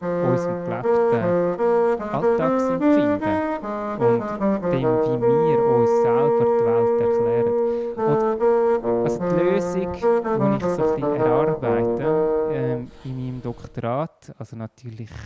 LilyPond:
\new Staff \with { instrumentName = "bassoon" } { \time 4/4 \tempo 4 = 150 f2 ais4 f4 | ais4 gis8 ais8 c'4 d'4 | dis'4 gis4 ais8 gis8 g8 f8 | dis4 ais2.~ |
ais1 | a4 ais4 ais,4 f4~ | f4 ais8 a8 g8 f8 dis8 d8 | dis4 ais,4 dis2 | }